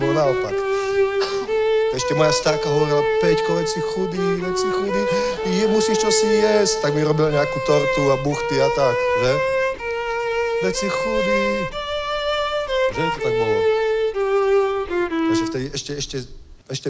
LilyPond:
\new Staff \with { instrumentName = "violin" } { \time 4/4 \tempo 4 = 123 e'8 fis'8 g'2 a'4 | b'4 a'2.~ | a'8 g'8 fis'4 b'4 a'4~ | a'2. c''4~ |
c''4 ais'4 b'4 c''4 | ais'2 c''2 | d''2 c''8 ais'8 a'4~ | a'4 g'4. f'8 e'4 | }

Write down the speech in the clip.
bolo naopak. To ešte moja starka hovorila, Peťko, veď si chudý, veď si chudý, je, musíš čo si jesť. Tak mi robil nejakú tortu a buchty a tak, že? Veď si chudý. Že to tak bolo? Takže vtedy ešte, ešte, ešte